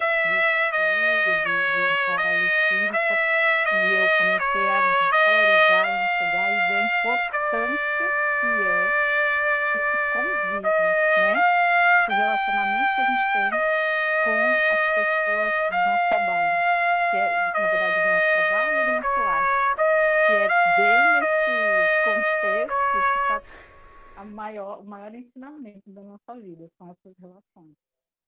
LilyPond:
\new Staff \with { instrumentName = "trumpet" } { \time 4/4 \tempo 4 = 82 e''4 dis''4 cis''4 dis''4 | e''4 dis''4 cis''4 dis''4 | f''2 d''2~ | d''2~ d''8 dis''4 f''8~ |
f''8 g''2 dis''4.~ | dis''4. f''2~ f''8 | dis''2 cis''4 dis''4 | f''4 dis''2 cis''4 | }